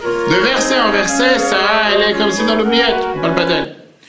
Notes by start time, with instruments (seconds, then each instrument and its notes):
0.00 bassoon A#3, clarinet F4, oboe A#4, flute C#5
0.51 bassoon C4, clarinet D#4, oboe G#4, flute D#5
1.03 clarinet C#4, bassoon C#4, flute F5
1.34 clarinet G#4, oboe C#5
1.56 bassoon G#3, flute D#5
1.84 clarinet F#4, oboe C5
2.09 bassoon C#4, clarinet F4, oboe G#4, flute C#5
2.35 bassoon B3, clarinet D#4
2.61 bassoon A#3, clarinet C#4, oboe A#4, flute F#5
2.87 clarinet F#4, oboe B4
3.01 oboe A#4
3.13 bassoon C#4, oboe B4, flute G#5
3.41 clarinet F4